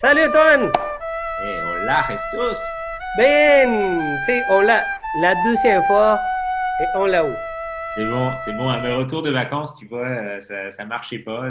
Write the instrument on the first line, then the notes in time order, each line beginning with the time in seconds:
flute
0.01 D5
0.99 E5
3.00 F#5
3.98 G5
5.02 A5
5.54 G5
6.00 F#5
6.99 E5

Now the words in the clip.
Salut Antoine! Hey, hola Jesus! Ben, tu sais, on l'a la deuxième fois et on l'a où? C'est bon, c'est bon. À mes retours de vacances, tu vois, euh, ça ne marchait pas.